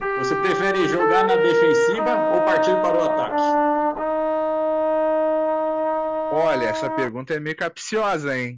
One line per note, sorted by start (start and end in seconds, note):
0.01 0.98 G4
0.98 1.29 A4
1.29 1.95 A#4
1.97 3.28 D#4
3.29 3.95 D4
3.97 7.08 D#4